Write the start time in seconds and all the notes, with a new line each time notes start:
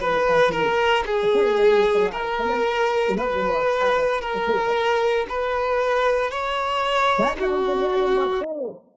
0.00 B4
0.51 A#4
1.06 G#4
2.11 A#4
3.17 B4
4.21 A#4
5.29 B4
6.31 C#5
7.39 F#4